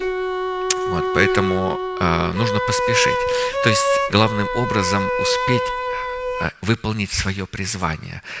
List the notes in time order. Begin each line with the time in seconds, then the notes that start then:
0.00 F#4
2.35 B4
3.52 C#5
4.13 B4